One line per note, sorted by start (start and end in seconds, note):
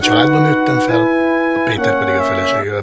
0.00 0.88 D#4
0.00 0.89 F#4
0.00 1.78 B4
0.00 0.88 F#5
0.88 1.76 E4
0.88 1.76 G#5
1.76 2.64 A#3
1.76 2.64 C#4
1.76 2.64 C#5
1.76 2.19 F#5
2.19 2.63 E5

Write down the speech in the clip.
családban nőttem fel, a Péter pedig a feleségével